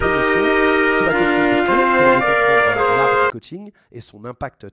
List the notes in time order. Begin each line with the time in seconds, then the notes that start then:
0.00 D#4 G4 A#4 D#5
1.09 D4 F4 F5
1.67 C4 C5
2.19 A#3 A#4 D5
2.75 G#4 C5